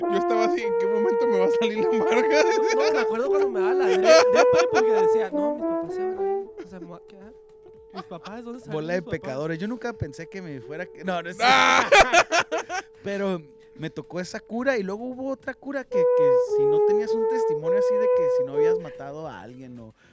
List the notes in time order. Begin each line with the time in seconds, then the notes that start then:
0.01 F4
0.60 A#4
1.75 A4
3.24 G4
3.51 F#4
4.10 B4
4.69 A4
5.32 D4
5.58 E4
5.88 F#4
6.16 G4
6.44 A4
15.91 B4
16.47 G#4
17.06 A4
17.62 B4
18.53 A4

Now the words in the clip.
Yo estaba así, ¿en qué momento me va a salir la marca? No, me acuerdo cuando me daba la depe porque decía, no, mis papás se van a ir, o sea, me voy a quedar. Mis papás, ¿dónde están Bola de mis papás? pecadores. Yo nunca pensé que me fuera. que- No, no es ¡Ah! Pero me tocó esa cura y luego hubo otra cura que, que si no tenías un testimonio así de que si no habías matado a alguien o,